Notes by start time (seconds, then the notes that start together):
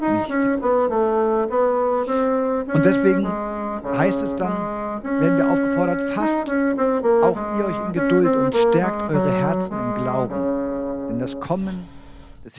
0.00 D#4
0.28 C#4
0.61 B3
0.89 A3
1.49 B3
2.06 C4
2.67 C#4
3.22 G#3
3.82 C#3
4.41 G#3
5.03 C#4
6.19 D#4
6.46 C#4
6.76 C4
7.02 A#3
7.34 G#3
7.95 C#4
8.22 C4
8.52 A#3
8.80 G#3
9.12 F#3
9.69 G#3
10.28 C#3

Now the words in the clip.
nicht. Und deswegen heißt es dann, werden wir aufgefordert, fasst auch ihr euch in Geduld und stärkt eure Herzen im Glauben. Denn das Kommen des